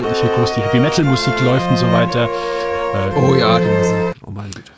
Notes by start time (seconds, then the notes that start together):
0.00 C4 F#4 A4 D#5
0.51 A#3 A#4
1.02 A3 F4 C5 F5
1.52 F3 D#5
2.06 A#3 A#4 C#5
3.09 F3 A4 C5
3.62 D#4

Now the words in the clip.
hier groß die Happy Metal Musik läuft und so weiter. Äh, oh ja, die Musik, oh mein Gott.